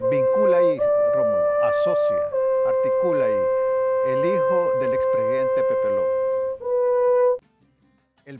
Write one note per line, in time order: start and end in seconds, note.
0.00 0.77 C5
0.77 2.31 D5
2.31 6.60 C5
6.60 7.38 B4